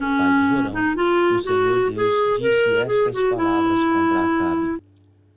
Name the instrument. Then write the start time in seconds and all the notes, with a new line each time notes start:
clarinet
0.00 C#4
0.72 D#4
0.95 F4
1.43 F#4
1.95 G#4
2.40 A#4
2.86 G#4
3.12 F#4
3.35 E4